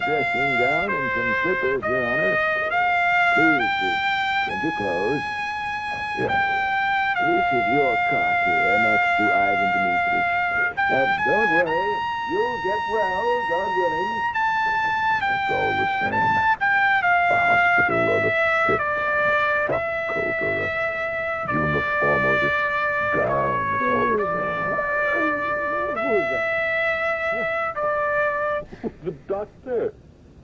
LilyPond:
\new Staff \with { instrumentName = "trumpet" } { \time 4/4 \tempo 4 = 67 f''4 c''4 dis''4 f''4 | g''4 gis''2 g''4 | f''1 | g''8 gis''8 ais''2. |
a''4 g''4 a''8 g''8 f''4 | e''4 d''4 e''2 | d''2 cis''4 d''4~ | d''4 e''2 d''4 | }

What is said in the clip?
dressing gown and some slippers, Your Honor. Please, uh, change your clothes. Oh, yes. This is your cot here next to Ivan Dmitrich. Uh, now, don't worry. You'll get well, God willing. It's all the same. A hospital or the pit, a frock coat or a uniform or this gown. It's all the hmm. same. Who's that? Huh? The doctor.